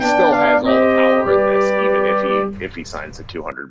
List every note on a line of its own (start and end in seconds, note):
0.00 0.62 B3
0.00 0.63 D4
0.00 0.66 D5
0.00 0.31 G5
0.31 0.62 F5
0.62 1.24 C4
0.62 2.52 G4
0.62 1.26 C5
0.62 1.26 D#5
1.25 2.49 G3
1.25 2.49 B4
1.25 2.50 D5